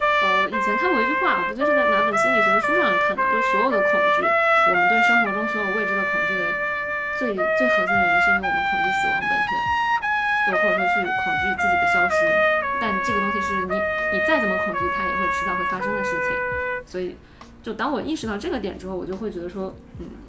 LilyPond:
\new Staff \with { instrumentName = "trumpet" } { \time 4/4 \tempo 4 = 114 d''4 c''2 d''4 | e''4 d''4 c''4 d''4 | e''4 f''4 d''2~ | d''2 dis''4 f''4 |
g''4. gis''8 ais''4 gis''4 | dis''8 f''8 fis''4 f''4 dis''4 | cis''2 dis''2 | cis''2 b'2 | }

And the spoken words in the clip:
呃，我以前看过一句话，我不记得是在哪本心理学的书上看到，就所有的恐惧，我们对生活中所有未知的恐惧的最最核心的原因，是因为我们恐惧死亡本身，就或者说去恐惧自己的消失，但这个东西是你你再怎么恐惧，它也会迟早会发生的事情，所以，就当我意识到这个点之后，我就会觉得说，嗯，